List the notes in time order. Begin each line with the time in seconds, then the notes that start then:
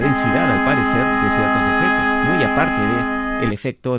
0.00 G#3 C4 G#4 D#5